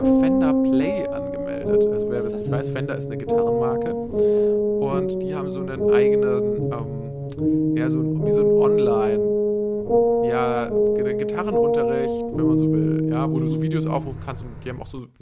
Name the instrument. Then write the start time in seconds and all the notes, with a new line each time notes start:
tuba
0.00 C4
0.80 C#4
1.64 G#3
2.46 C#3
3.27 A#3
4.12 G#3
4.90 F#3
5.78 G#3
6.57 C#3
7.37 D#3
8.21 G#3
9.89 A#3
10.69 G#3
11.51 A#3
12.34 D#3